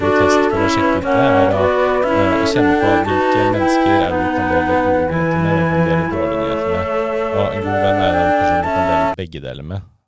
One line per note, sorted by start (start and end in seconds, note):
0.00 0.51 D4
0.00 0.52 F#4
0.00 0.73 A4
0.00 0.49 D5
0.49 1.02 C#4
0.49 1.01 E4
0.49 1.00 E5
0.79 1.02 B4
1.01 1.51 A#3
1.01 1.52 C#4
1.01 1.52 C#5
1.01 1.52 F#5
1.51 2.02 B3
1.51 2.04 F#4
1.51 2.28 B4
1.51 2.02 D5
2.02 2.54 C#4
2.02 2.51 E4
2.02 2.53 E5
2.31 3.07 A4
2.51 2.77 D4
2.51 3.05 D4
2.51 2.79 F#5
2.79 3.04 E4
2.79 3.03 G5
3.03 3.53 D#4
3.03 3.55 F#4
3.03 6.11 B4
3.03 3.54 A5
3.53 4.04 E4
3.53 4.07 E4
3.53 4.08 G5
4.05 5.07 B3
4.05 5.08 D#4
4.05 5.09 F#5
5.09 6.09 E3
5.09 6.61 E4
5.09 6.10 G#5
6.09 7.62 A3
6.09 7.64 C#5
6.09 7.63 E5
6.62 9.14 A4
7.62 8.64 D4
7.62 8.64 D5
7.62 8.12 F#5
8.12 8.62 G5
8.62 9.14 C#4
8.62 9.14 E5
8.62 9.13 A5